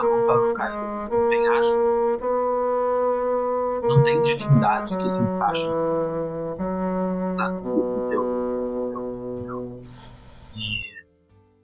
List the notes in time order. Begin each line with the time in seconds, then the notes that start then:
0.00 A#3
0.56 G#3
1.09 A#3
2.20 B3
3.81 A#3
4.39 G#3
4.88 F#3
5.46 E3
6.58 F#3
7.61 B2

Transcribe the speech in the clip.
a mão para não cair do, do penhasco, não tem divindade que se encaixa na, no, no, teu, teu E,